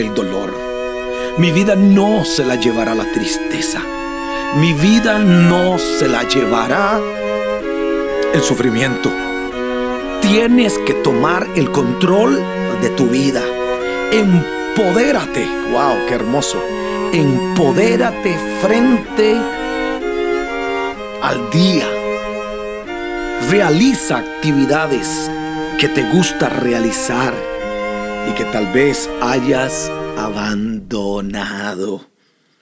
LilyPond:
<<
  \new Staff \with { instrumentName = "violin" } { \time 4/4 \tempo 4 = 63 dis''2 gis''2 | a''4 gis''8 fis''8 e''4 dis''4 | cis''4 fis''4 dis''4 b'4 | cis''2 dis''8 f''8 fis''4 |
gis''4 ais''2 gis''4 | fis''4 f''4 dis''2 | f''4 g''2.~ | g''4 f''4. dis''4. | }
  \new Staff \with { instrumentName = "violin" } { \time 4/4 b'1 | cis''4 dis''4 gis'8 cis''4 c''8 | gis'4 fis'2 gis'4 | ais'2 b'4 ais'4 |
cis''2. c''4 | ais'4 gis'8 ais'8 c''2 | ais'1 | c''2 ais'2 | }
  \new Staff \with { instrumentName = "viola" } { \time 4/4 fis'2 e'2~ | e'4 dis'4 e'8 fis'8 gis'4 | e'8 dis'8 cis'4 b8 cis'8 dis'8 f'8 | fis'1 |
f'4 fis'4. f'8 dis'4 | cis'8 dis'8 f'8 g'8 gis'2 | f'4 dis'2.~ | dis'2 d'4 g'4 | }
  \new Staff \with { instrumentName = "cello" } { \time 4/4 b2 e'4 dis'4 | cis'4 c'4 cis'4 gis4 | cis'8 b8 ais4 b8 ais8 gis4 | fis2 b8 cis'8 dis'4 |
cis'8 b8 ais8 gis8 fis4 gis4 | ais8 c'8 cis'4 gis2 | d'4 dis'4 dis4 dis'8 d'8 | c'8 ais8 gis4 ais4 dis4 | }
>>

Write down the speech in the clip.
el dolor. Mi vida no se la llevará la tristeza. Mi vida no se la llevará el sufrimiento. Tienes que tomar el control de tu vida. Empodérate. Wow, qué hermoso. Empodérate frente al día. Realiza actividades que te gusta realizar y que tal vez hayas abandonado.